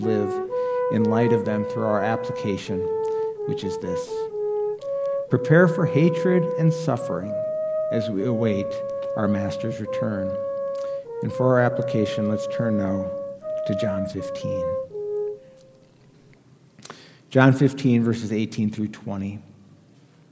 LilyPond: \new Staff \with { instrumentName = "horn" } { \time 4/4 \tempo 4 = 125 fis'4 b'4 ais'4 b'4~ | b'4. a'4. gis'8 a'8 | b'8 a'8 gis'4 cis''4 b'4~ | b'2~ b'8 cis''8 dis''4~ |
dis''4 cis''2.~ | cis''8 c''8 cis''2 ais'8 c''8 | cis''1 | dis''4. cis''8 c''4 gis'4 | }